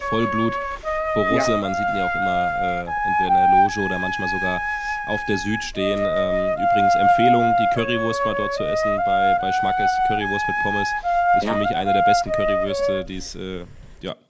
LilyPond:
\new Staff \with { instrumentName = "flute" } { \time 4/4 \tempo 4 = 147 cis''2 dis''2 | f''2. gis''4 | g''4 gis''2.~ | gis''2 dis''2 |
f''2. cis''4~ | cis''4 dis''4 f''4 fis''4~ | fis''4 gis''2 f''4 | dis''8 f''16 fis''16 f''4 dis''4 cis''4 | }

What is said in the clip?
Vollblut. Borusse. Ja. Man sieht ihn ja auch immer äh, entweder in der Loge oder manchmal sogar auf der Süd stehen. Ähm, übrigens Empfehlung, die Currywurst mal dort zu essen bei, bei Schmackes. Currywurst mit Pommes ist ja. für mich eine der besten Currywürste, die es äh, ja,